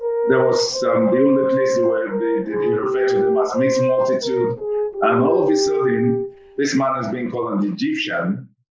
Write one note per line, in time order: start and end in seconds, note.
0.00 0.70 A#4
0.72 2.10 C5
2.10 2.45 A#4
2.49 2.79 G#4
2.79 3.49 G4
3.52 4.21 C5
4.21 4.56 A#4
4.57 4.92 G#4
4.92 6.32 G4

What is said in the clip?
there was um, the only place where they, they, they refer to them as mixed multitude, and all of a sudden, this man is being called an Egyptian